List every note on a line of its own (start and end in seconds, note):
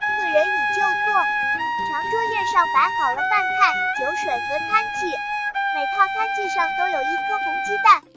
0.00 1.58 G#5
1.58 3.16 A#5
3.17 3.94 F#5
3.94 5.52 G#5
5.54 7.89 G5